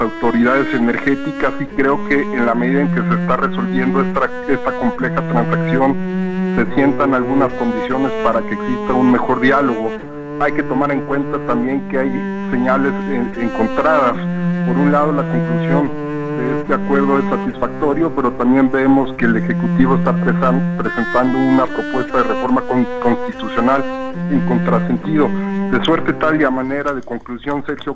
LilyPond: \new Staff \with { instrumentName = "cello" } { \time 4/4 \tempo 4 = 72 e'8 dis'8 cis'4 gis4 f4 | fis4 b4 e4 fis4 | b,4 b8 a8 gis4 a4 | d2 g2 |
c'4 f4 e4 d4 | g4 c2 f4~ | f4 f'8 e'8 d'8 c'8 b4 | c'4 f4 g4 c4 | }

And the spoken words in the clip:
autoridades energéticas y creo que en la medida en que se está resolviendo esta, esta compleja transacción, se sientan algunas condiciones para que exista un mejor diálogo. Hay que tomar en cuenta también que hay señales encontradas. Por un lado, la conclusión de este acuerdo es satisfactorio, pero también vemos que el Ejecutivo está presentando una propuesta de reforma constitucional en contrasentido. De suerte tal y a manera de conclusión, Sergio,